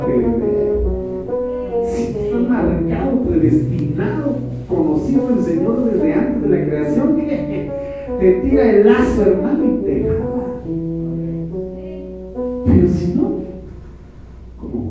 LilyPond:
\new Staff \with { instrumentName = "tuba" } { \time 4/4 \tempo 4 = 141 b8 ais8 gis4 fis4 b4 | ais4 gis8 fis8 e4 fis4 | b,2. fis4 | b4 cis'4 d'4 d4 |
d'2 cis'4 b4 | a4 b8 cis'8 d'8 b8 g8 a8 | b4 e2 fis4~ | fis4 b4 f4 fis4 | }